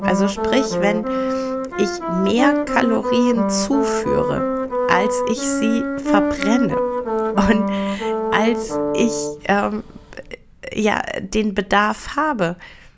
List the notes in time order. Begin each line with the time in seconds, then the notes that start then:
0.00 G3
0.35 A3
0.69 F3
1.02 C4
1.71 F4
2.00 E4
2.36 D4
2.66 C4
3.02 B3
3.34 G3
3.71 A3
4.03 B3
4.34 C4
4.69 B3
5.35 C#4
6.04 D4
6.37 C#4
6.68 B3
7.04 A3
7.33 G3
7.98 A3
8.68 D3